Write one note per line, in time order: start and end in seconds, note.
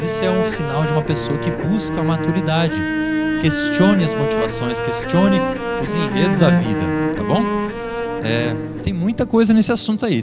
0.00 0.53 A3
0.54 1.05 A#3
1.05 1.58 A#2
1.62 2.67 D#3
2.67 3.46 D#4
3.46 3.98 D4
3.98 4.49 A3
4.49 5.02 A#3
5.03 5.56 C4
5.56 5.83 A#3
5.86 6.11 G#3
6.11 6.37 G3
6.37 6.63 F3
6.63 7.16 D#3
7.17 7.70 G#3
7.70 8.23 A#3
8.23 8.76 D#3